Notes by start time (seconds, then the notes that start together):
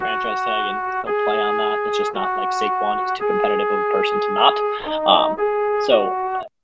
0.00 F#4
1.06 G#4
2.14 F#4
3.19 G#4
4.85 D#4
5.37 G#4
5.90 F#4